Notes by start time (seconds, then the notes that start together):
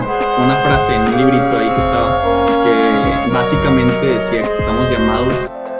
0.00 G#3 G#4 C5 F#5
1.10 C#4 C#5 F5
1.65 C4
2.22 A#3 C#4
2.74 G#3
3.27 F#3 A#4 D#5
4.39 G#3 G#4 C5
4.94 F#4